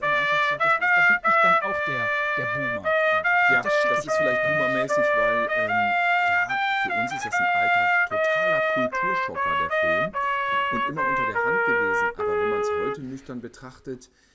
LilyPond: \new Staff \with { instrumentName = "trumpet" } { \time 4/4 \tempo 4 = 148 d''4. e''8 f''4 e''4 | d''2. dis''4 | f''4 d''4 dis''2 | d''4. dis''8 f''2 |
g''4 f''8 g''16 gis''16 f''2 | dis''2 c''4 cis''4 | dis''4 cis''2 c''4 | ais'2 gis'2 | }